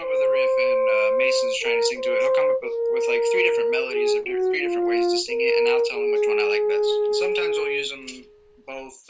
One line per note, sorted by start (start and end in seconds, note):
0.00 1.61 C5
1.61 1.94 A#4
1.95 2.61 C5
2.62 3.89 A#4
3.89 4.22 G#4
4.25 4.57 F#4
4.57 5.23 F4
5.28 5.92 A#4
5.92 7.90 G#4